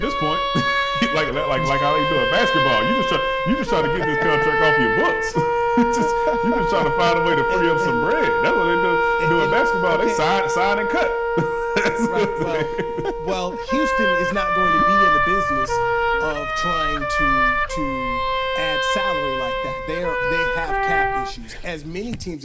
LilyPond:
\new Staff \with { instrumentName = "oboe" } { \time 4/4 \tempo 4 = 90 cis''2 c''2~ | c''4. ais'8 a'2 | ais'1~ | ais'1~ |
ais'1~ | ais'8 c''4 d''2 ais'8~ | ais'8 dis''4 d''4 c''4.~ | c''2 b'4 g'4 | }